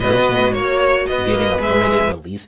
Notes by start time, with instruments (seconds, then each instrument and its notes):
0.00 cello B3, viola F#4, violin B4 D#5
0.52 cello A#3, violin C#5
1.06 cello B3, violin B4 D#5
1.31 cello A#3
1.57 cello G#3, viola G#4, violin E5